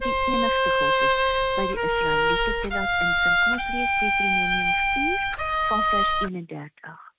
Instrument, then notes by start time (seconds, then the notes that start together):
oboe
0.00 C5
1.76 A#4
2.70 F5
3.57 G5
5.37 D#5